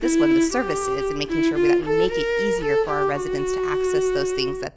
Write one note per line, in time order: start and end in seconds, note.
0.02 0.50 E4
0.50 1.28 G4
1.29 1.55 E4
1.55 1.81 F4
1.85 2.09 A4
2.09 2.61 A#4
2.61 2.87 A4
2.87 3.14 G4
3.14 4.67 F#4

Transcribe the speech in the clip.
this one, the services, and making sure that we make it easier for our residents to access those things that